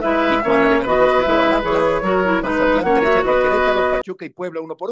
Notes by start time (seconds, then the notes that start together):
0.00 G#3 E4 B4 E5
0.43 A#3 C#4 C#5
0.82 B3 F#4 B4 D#5
1.21 G#3 E4 E5
1.62 E3 G#4 C#5
2.02 F#3 F#4 A#4
2.24 E4
2.42 G#3 D#4 B4
2.81 A#3 C#4 C#5 F#5
3.02 F#4 E5
3.24 B3 B4 D#5